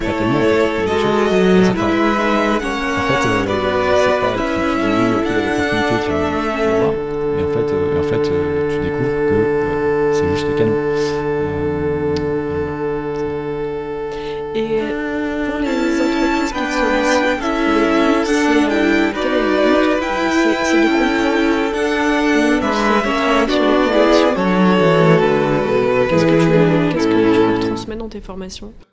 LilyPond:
<<
  \new Staff \with { instrumentName = "violin" } { \time 4/4 \tempo 4 = 69 cis''4 dis''4 e''4 fis''4 | d''4 e''4 fis''4 e''4 | fis''1~ | fis''1~ |
fis''2 a''4 g''4 | e''4 fis''8 g''8 d''4 g''4~ | g''4 fis''4 e''4 d''4 | cis''4 b'2 a'4 | }
  \new Staff \with { instrumentName = "violin" } { \time 4/4 a'2 b'4 cis''4 | b'4. a'2~ a'8~ | a'1~ | a'1~ |
a'2. b'4 | a'2 b'2 | a'2 b'8 cis''8 fis'8 gis'8 | a'2 gis'4 e'4 | }
  \new Staff \with { instrumentName = "viola" } { \time 4/4 e'4 fis'4 e'8 dis'8 cis'4 | fis'4 e'4. d'4 cis'8 | d'1~ | d'1~ |
d'2 e'4 d'4 | e'4 d'8 e'8 fis'4 e'4~ | e'4 d'4. cis'8 d'8 e'8 | fis'2 e'8 d'8 cis'4 | }
  \new Staff \with { instrumentName = "cello" } { \time 4/4 a4 gis8 fis8 gis4 ais4 | b4 cis'4 d'4 a4 | d1~ | d1~ |
d4 d'4 cis'4 b4 | cis'4 d'4 dis'4 e'4 | cis'4 d'4 gis8 ais8 b4 | fis8 e8 d8 b,8 e4 a,4 | }
>>